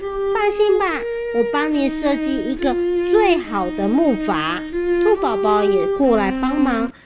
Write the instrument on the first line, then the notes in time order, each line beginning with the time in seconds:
viola
0.00 G4
0.43 G#4
0.88 A#4
1.71 D#4
2.58 F4
3.44 D#4
4.72 F4
5.15 G4
6.04 C4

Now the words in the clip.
放心吧，我帮你设计一个最好的木筏。兔宝宝也过来帮忙。